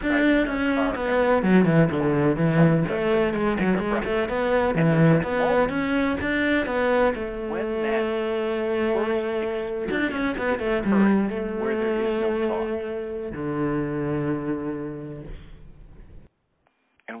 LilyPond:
\new Staff \with { instrumentName = "cello" } { \time 4/4 \tempo 4 = 126 d'4 cis'4 b4 fis8 e8 | d4 e4 a4 gis8 fis8 | gis8 a8 b4 e4 b4 | cis'4 d'4 b4 a4~ |
a1~ | a8. d'8 cis'8 b8 a8 g4 a16~ | a1 | d1 | }